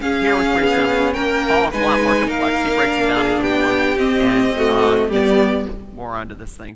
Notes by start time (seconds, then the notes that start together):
0.00 C#4 G#4 F5
0.60 B3
1.13 A#3 A#4 G5
1.71 G#3 D#4 B4 G#5
2.27 A#3 A#4 F5
2.83 D4
3.14 G#4
3.41 B3 G4 G5
3.97 C4 D#5
4.56 A3 F#4
5.08 G3 B3 G4 D5